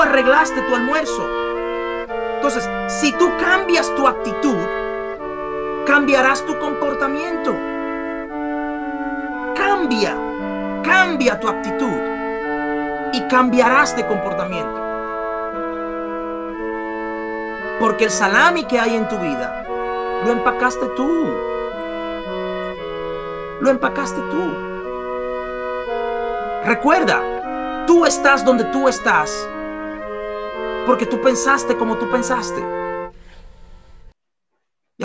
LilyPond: <<
  \new Staff \with { instrumentName = "flute" } { \time 4/4 \tempo 4 = 58 c''4 d''8 e''8 f''4 e''8 d''8 | e''4 d''2 e''4 | fis''2 e''2 | fis''4 e''8 d''8 cis''4 b'4 |
cis''4 dis''4 e''4 fis''4 | dis''4 e''8 dis''8 cis''2 | dis''4 f''4 fis''4 f''4 | dis''2 cis''4 c''4 | }
  \new Staff \with { instrumentName = "oboe" } { \time 4/4 g'8 a'8 ais'8 c''8 d''2 | cis''4 a'2.~ | a'4 b'2 a'4~ | a'4 gis'4 e'2 |
a'2 b'4 cis''4 | b'2. ais'4 | b'2 cis''8 dis''8 cis''4~ | cis''4 c''4. ais'4 a'8 | }
  \new Staff \with { instrumentName = "clarinet" } { \time 4/4 e'4 f'4 ais'4 e'8 f'8 | g'4 fis'2 e'4 | d'2. cis'4 | d'8 cis'8 b4 a4 e'4~ |
e'4 fis'4 b4 fis'4~ | fis'4 e'8 fis'8 gis'4 fis'4~ | fis'4 gis'4 fis'8 dis'8 f'8 fis'8 | gis'8 dis'8 gis'8 fis'8 f'2 | }
  \new Staff \with { instrumentName = "bassoon" } { \time 4/4 c'4 ais4 a8 g8 a4~ | a4 d2 cis'4 | d'8 cis'8 b8 a8 g4 a4 | d4 e4 a4 gis4 |
a4 gis8 fis8 gis4 ais4 | b8 ais8 gis8 fis8 e4 fis4 | b4 ais8 gis8 ais8 c'8 cis'4 | gis4. a8 ais8 ais,8 f4 | }
>>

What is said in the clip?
arreglaste tu almuerzo. Entonces, si tú cambias tu actitud, cambiarás tu comportamiento. Cambia. Cambia tu actitud y cambiarás de comportamiento. Porque el salami que hay en tu vida lo empacaste tú. Lo empacaste tú. Recuerda, tú estás donde tú estás Porque tú pensaste como tú pensaste. ¿De